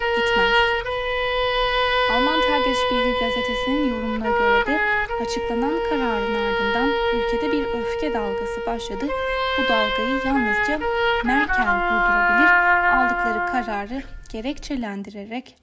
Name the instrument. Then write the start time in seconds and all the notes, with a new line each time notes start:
oboe
0.00 A#4
0.84 B4
4.23 A#4
4.65 G#4
5.08 A#4
9.07 C5
10.34 G#4
10.80 A#4
11.25 G#4
11.48 F#4
11.64 F4